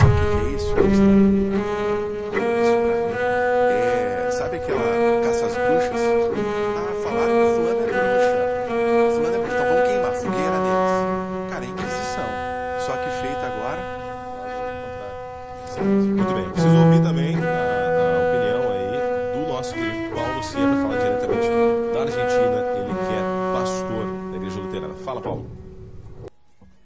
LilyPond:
\new Staff \with { instrumentName = "double bass" } { \time 4/4 \tempo 4 = 76 gis4 g4 gis4 ais4 | b2 ais4 b8 ais8 | gis4 ais4 b4 ais4 | b4 fis2 b4~ |
b1 | g8 fis8 e4 b2~ | b4 e'8 dis'8 cis'8 b8 ais4 | b4 fis2. | }